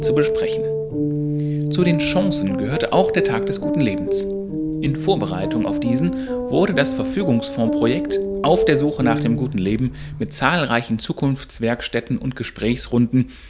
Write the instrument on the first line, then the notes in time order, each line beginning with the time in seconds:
tuba
0.00 A3
0.91 D3
1.81 D4
2.48 C4
2.71 A#3
2.91 A3
3.14 G3
3.61 D4
4.05 G3
4.48 D#3
5.41 D#4
5.62 D4
5.84 C4
6.26 B3
6.72 C4
7.18 C#4
7.64 D4
8.08 G3
8.52 A3
8.99 D3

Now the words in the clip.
zu besprechen. Zu den Chancen gehörte auch der Tag des guten Lebens. In Vorbereitung auf diesen wurde das Verfügungsfondsprojekt auf der Suche nach dem guten Leben mit zahlreichen Zukunftswerkstätten und Gesprächsrunden